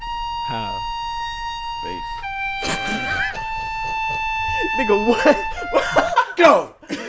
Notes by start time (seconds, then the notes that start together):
0.00 A#5
2.22 G5
3.34 A5
5.56 F5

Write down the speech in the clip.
how. face. Nigga, what? Go.